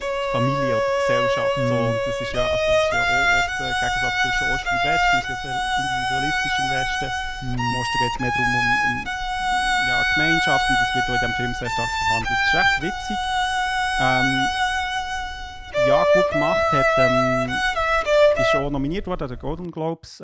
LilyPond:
\new Staff \with { instrumentName = "violin" } { \time 4/4 \tempo 4 = 103 cis''1 | dis''4 f''4 fis''2 | f''4 fis''2.~ | fis''4 ais''4 gis''4. fis''8~ |
fis''1 | a''4 g''4 fis''2~ | fis''2. d''4 | e''2 fis''8 e''8 d''8 e''8 | }